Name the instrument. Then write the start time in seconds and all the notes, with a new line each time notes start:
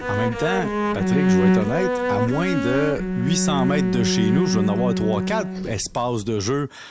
cello
0.00 B3
0.32 A#3
0.62 G#3
0.99 F#3
1.62 B3
2.29 C#4
2.98 F#3